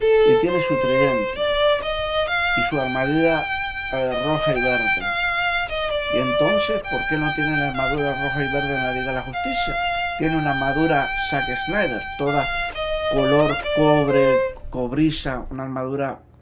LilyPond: \new Staff \with { instrumentName = "violin" } { \time 4/4 \tempo 4 = 132 a'4 c''2 d''4 | dis''4 f''4 g''2~ | g''4 dis''4 g''4 f''4~ | f''8 dis''8 d''2 g''4~ |
g''4 f''8 g''2~ g''8~ | g''8 f''2 g''4.~ | g''2. f''4 | dis''4 d''8 dis''16 f''16 d''4 c''4 | }